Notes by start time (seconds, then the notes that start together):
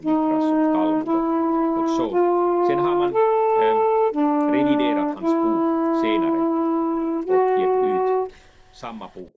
0.00 D#4
1.03 E4
2.08 F4
3.11 A4
4.11 D4
5.17 E4
7.24 F#4